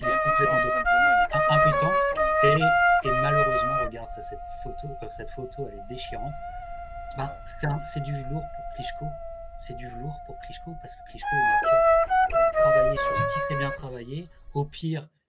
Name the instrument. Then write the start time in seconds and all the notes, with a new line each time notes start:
flute
0.01 D#5
0.84 F5
1.31 D#5
1.72 C#5
2.15 D#5
2.59 F5
3.03 D#5
3.87 F5
11.22 G#5
11.63 E5
12.07 F#5
12.32 E5
12.53 D#5
12.95 C#5